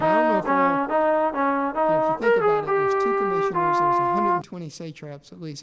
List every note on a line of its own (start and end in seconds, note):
0.00 0.44 D#4
0.46 0.89 C#4
0.89 1.33 D#4
1.33 1.74 C#4
1.74 2.19 D#4
2.22 2.41 A#4
2.41 2.63 G#4
2.66 3.54 G4
3.54 4.42 F4